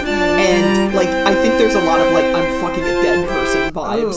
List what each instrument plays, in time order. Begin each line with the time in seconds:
0.00 cello D4, viola F4, violin D5 A5
0.49 cello G3, violin A#5
0.88 cello C4, viola E4, violin C5 G5
2.80 cello F4, viola F4, violin A5
3.25 cello E4, viola G4, violin G5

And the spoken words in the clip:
Hmm. And like I think there's a lot of like I'm fucking a dead person vibes